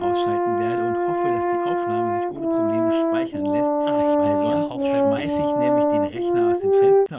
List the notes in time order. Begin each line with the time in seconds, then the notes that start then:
0.00 F4
2.35 E4
3.32 D4
4.72 C#4
5.17 D4
6.14 F4
6.60 G4